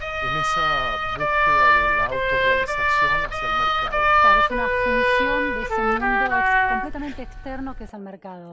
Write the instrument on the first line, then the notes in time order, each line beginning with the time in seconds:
oboe
0.00 D#5
1.19 D5
2.11 C5
2.67 D5
3.30 D#5
3.91 D5
4.49 B4
5.69 A4
6.00 G4
6.29 F#4